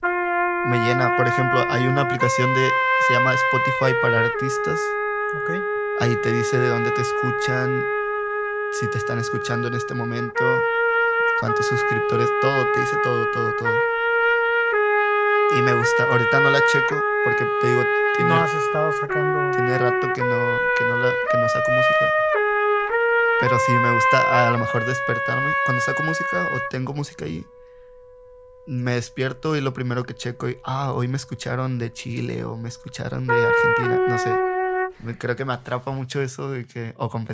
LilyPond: \new Staff \with { instrumentName = "trumpet" } { \time 4/4 \tempo 4 = 55 f'2 c''4. ais'8 | gis'1~ | gis'4. ais'4 gis'4.~ | gis'8 ais'4 gis'4 ais'4 gis'8~ |
gis'4. fis'4 b'4 dis''8~ | dis''8 gis'8 ais'8 c''4 cis''4.~ | cis''8 b'2.~ b'8~ | b'2~ b'8 ais'8 fis'4 | }